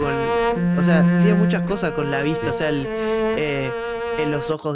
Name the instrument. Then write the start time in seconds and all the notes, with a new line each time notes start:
cello
0.02 A#3
0.55 F3
1.70 A#3
2.83 A3
3.38 A#3